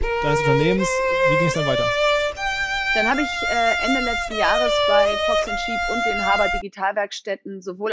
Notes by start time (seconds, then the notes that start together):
0.02 A#4
0.78 C5
1.54 D5
2.36 G5
3.13 F5
4.30 D#5
4.67 D5
5.05 D#5
5.47 F5